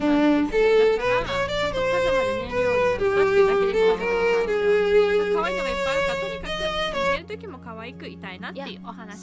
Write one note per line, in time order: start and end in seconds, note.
0.00 0.50 D4
0.51 0.99 A4
0.99 1.24 B4
1.26 1.48 C#5
1.48 1.72 D5
1.72 2.46 C5
2.49 2.98 B4
2.98 3.72 G4
3.72 3.97 A4
3.99 4.46 A#4
4.46 5.43 G#4
5.43 6.42 C#5
6.45 6.93 D#5
6.93 7.18 C#5